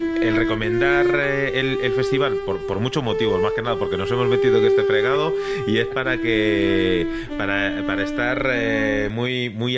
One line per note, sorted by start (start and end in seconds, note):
0.00 0.59 E4
0.62 1.21 F4
1.21 3.03 G4
3.04 3.64 A4
3.64 6.04 G4
6.04 7.26 E4
7.29 8.50 D4
8.50 9.10 C#4